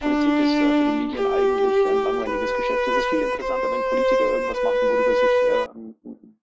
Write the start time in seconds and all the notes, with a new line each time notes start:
0.01 D4
1.16 G4
2.25 B4
3.41 C5
4.53 B4